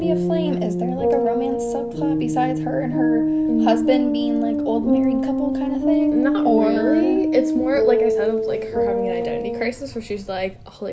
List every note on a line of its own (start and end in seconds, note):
0.00 0.97 F3
0.99 1.94 A#3
1.94 2.90 D#3
2.90 3.84 D#4
3.84 4.81 D4
4.85 5.80 C4
5.80 6.77 D4
6.77 7.73 D#4
7.75 8.71 A3
8.73 9.70 A#3